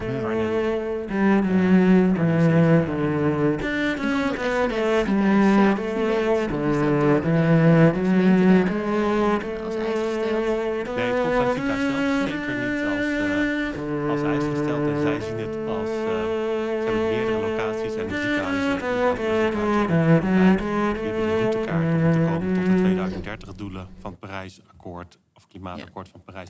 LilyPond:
\new Staff \with { instrumentName = "cello" } { \time 4/4 \tempo 4 = 83 a4. g8 fis4 e4 | d4 d'8 cis'8 b8 a8 g4 | a4 d4 e4 fis4 | gis4 a2 b4 |
cis'4 d'2 d4~ | d4 a2.~ | a4 d'8 cis'8 b8 a8 gis8 e8 | fis8 gis8 a4 e4 fis4 | }